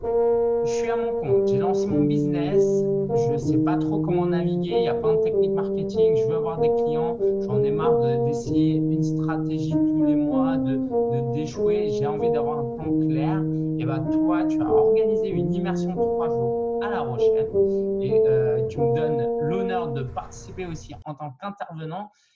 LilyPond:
\new Staff \with { instrumentName = "tuba" } { \time 4/4 \tempo 4 = 96 ais2 g4 d4 | g4 ais8 dis4 f4 ais8 | a8 g4 a4 ais4 g8 | gis8 ais4 dis2 dis'8 |
d'8 c'4 ais4 gis4 ais8~ | ais8 dis2 dis'4 a8~ | a8 f4 ais2 a8 | g4 a4 ais2 | }